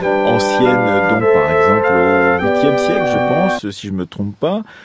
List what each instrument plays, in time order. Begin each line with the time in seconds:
0.00 tuba G3, trombone D4, horn B4, trumpet G5
0.64 trumpet F5
1.18 tuba A3, trombone A4, horn C5, trumpet E5
1.82 trumpet F5
2.38 tuba B3, trombone G4, horn D5, trumpet G5
2.99 trombone F#4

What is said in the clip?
ancienne, donc par exemple au 8e siècle, je mmh. pense, si je me trompe pas,